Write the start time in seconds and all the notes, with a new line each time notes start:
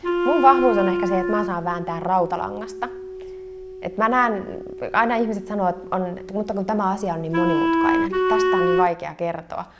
0.03 F4
1.54 F#4
7.31 E4
8.09 F#4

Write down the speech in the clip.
mun vahvuus on ehkä se, että mä saan vääntää rautalangasta. Et mä näen, aina ihmiset sanoo, että on, mutta kun tämä asia on niin monimutkainen, tästä on niin vaikea kertoa.